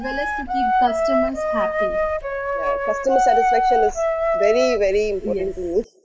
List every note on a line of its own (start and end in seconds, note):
0.00 0.43 G#5
0.47 0.87 F#5
0.87 1.30 E5
1.33 2.20 D#5
2.21 3.05 C#5
3.05 3.92 F#5
3.94 4.81 E5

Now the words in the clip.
well as to keep customers happy. Yeah, customer satisfaction is very, very important yes, to me.